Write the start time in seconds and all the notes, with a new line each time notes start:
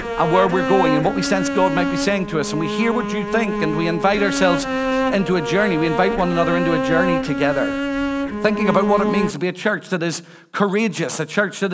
0.00 A#3
0.50 C4
1.06 C#4
2.07 G#3
4.15 C#4
4.62 C4
5.15 A#3
6.21 C4
7.25 C#4
8.30 G#3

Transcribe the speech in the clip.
and where we're going and what we sense God might be saying to us. And we hear what you think and we invite ourselves into a journey. We invite one another into a journey together. Thinking about what it means to be a church that is courageous, a church that